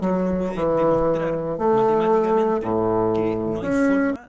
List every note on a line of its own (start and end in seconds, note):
0.00 0.52 F#3
0.55 1.58 E3
1.58 2.61 A3
2.61 3.62 A2
3.62 4.13 C#4